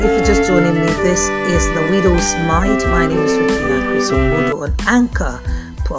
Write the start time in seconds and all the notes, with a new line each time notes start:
0.00 A3 C#4 A4 F5
0.46 D3 D4
0.74 E5
0.96 G3 B4 D5
2.13 G5
2.61 C4 G4 E5
3.10 F#3 A4 D5
3.60 G3 B3 G4
4.08 C3 C4 E5
4.32 B3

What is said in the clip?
If you're just joining me, this is the Widow's Might. My name is Regina Chris Bodo on Anchor